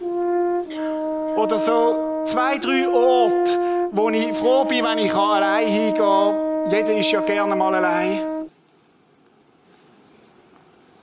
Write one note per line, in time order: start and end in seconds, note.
0.00 0.65 F4
0.65 2.60 D#4
2.60 3.90 F4
3.90 8.47 D#4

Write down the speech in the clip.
Oder so zwei, drei Orte, wo ich froh bin, wenn ich allein hingehe. Jeder ist ja gerne mal allein.